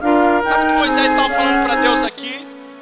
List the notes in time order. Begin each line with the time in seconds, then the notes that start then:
0.00 D4 F4 A#4 F5
0.43 D#4 G5
0.83 C4 G#4 G#5
1.26 C#4 F5
1.46 F#5
1.68 C4 D#4 G#5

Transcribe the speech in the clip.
Sabe o que Moisés estava falando para Deus aqui?